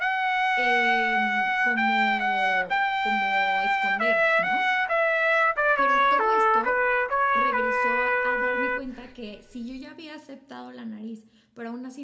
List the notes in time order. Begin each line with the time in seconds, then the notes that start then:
0.00 F#5
1.76 G5
2.20 F#5
2.69 G5
3.99 E5
4.43 F#5
4.89 E5
5.56 D5
5.76 C#5
6.19 A4
6.64 B4
7.09 C#5
7.52 B4